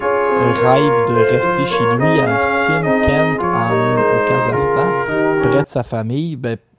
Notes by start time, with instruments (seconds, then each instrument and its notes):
0.00 tuba C#4, trombone F4, horn G#4, trumpet C#5
0.29 tuba C4
0.55 tuba A#3, horn A#4
1.12 tuba A3, trumpet C5, horn C5
1.41 tuba F3
1.69 tuba A#3, horn A#4, trumpet C#5
1.95 tuba C4, trombone D#4, horn G#4, trumpet D#5
2.26 tuba C#4, trombone C#4, trumpet F5
2.82 tuba C4, trombone D#4, trumpet D#5
3.37 tuba F3, trombone F4, trumpet C#5
3.68 tuba G3, trombone D#4, horn A#4
3.95 tuba G#3, trumpet C5
4.27 horn G#4
4.52 tuba C#3, trombone F4, trumpet A#4
5.07 tuba D#3, trombone D#4, horn G4
5.39 trombone C#4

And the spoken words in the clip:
rêve de rester chez lui à Simkent en, au Kazakhstan, près de sa famille, ben,